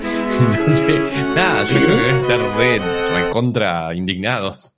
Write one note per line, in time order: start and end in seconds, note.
0.00 0.57 G#3
0.00 0.55 B3
0.00 0.28 E4
0.00 1.12 E5
0.28 0.56 F#4
0.55 1.12 C#4
0.55 1.08 E4
0.55 1.12 G#4
1.08 1.68 A3
1.08 1.36 C#4
1.08 2.22 F#5
1.15 1.69 F#4
1.36 1.64 D#4
1.67 2.24 A#3
1.67 1.94 E4
1.67 2.21 C#5
1.94 2.50 F#4
2.21 2.78 B3
2.21 2.76 B4
2.21 2.78 D#5
2.52 2.79 G#4
2.77 3.33 C4
2.77 3.33 A4
2.77 3.32 D#5
2.77 3.33 F#5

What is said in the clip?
Entonces, nada, yo ¿Sí? creo que deben estar re, recontra indignados.